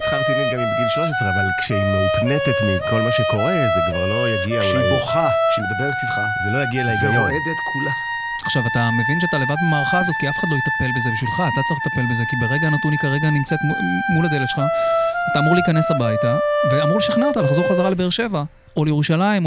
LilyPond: \new Staff \with { instrumentName = "clarinet" } { \time 4/4 \tempo 4 = 107 dis''4 e''4 fis''4 dis''4 | cis''4 dis''4 e''4 cis''4 | d''4 e''4 fis''2 | g''4 ais''2 a''4~ |
a''4 g''4 a''2 | ais''4 a''2. | g''2 e''4 f''4 | e''8 d''2~ d''8 c''4 | }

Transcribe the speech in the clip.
שיחה רצינית גם אם בגיל 13, אבל כשהיא מאופנטת מכל מה שקורה, זה כבר לא יגיע אולי... כשהיא בוכה, כשהיא מדברת איתך, זה לא יגיע להיגיון. ורועדת כולה. עכשיו, אתה מבין שאתה לבד במערכה הזאת, כי אף אחד לא יטפל בזה בשבילך, אתה צריך לטפל בזה, כי ברגע הנתון היא כרגע נמצאת מו- מול הדלת שלך, אתה אמור להיכנס הביתה, ואמור לשכנע אותה לחזור חזרה לבאר שבע, או לירושלים,